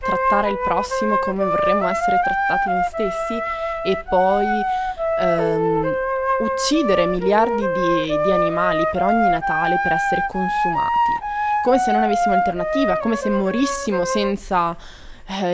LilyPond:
\new Staff \with { instrumentName = "flute" } { \time 4/4 \tempo 4 = 134 c''4 b'4 c''4 d''4 | e''8 f''8 g''4 f''8 e''4.~ | e''4 fis''2 e''4 | a'4 c''2 d''4 |
ais'4 c''4 d''4 dis''4 | f''4 g''2 gis''4 | ais''4 gis''4 fis''4 f''4 | dis''4 cis''8 c''8 cis''4 c''4 | }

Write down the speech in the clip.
trattare il prossimo come vorremmo essere trattati noi stessi e poi um, uccidere miliardi di, di, animali per ogni Natale per essere consumati, come se non avessimo alternativa, come se morissimo senza eh,